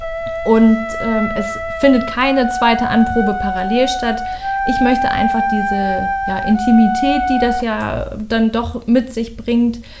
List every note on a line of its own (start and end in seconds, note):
0.00 2.18 E5
2.20 4.37 F#5
4.37 6.53 G5
6.53 7.62 F#5